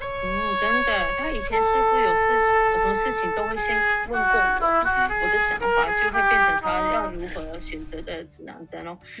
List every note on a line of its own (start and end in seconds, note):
0.00 1.51 C#5
1.51 3.55 A4
3.55 4.06 G#4
4.12 4.60 F#4
4.60 4.84 E4
4.84 5.08 F#4
5.08 5.60 G#4
5.60 5.86 A#4
5.86 6.12 G#4
6.13 6.61 G4
6.61 7.13 D#4